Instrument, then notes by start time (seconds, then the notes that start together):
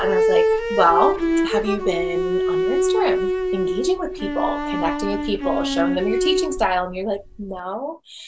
viola
0.00 A4
0.59 A#4
0.86 G4
1.19 E4
1.49 A4
1.64 G4
1.79 F#4
4.18 D4
5.40 C#4
5.98 F#4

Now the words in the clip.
And I was like, well, have you been on your Instagram engaging with people, connecting with people, showing them your teaching style? And you're like, no.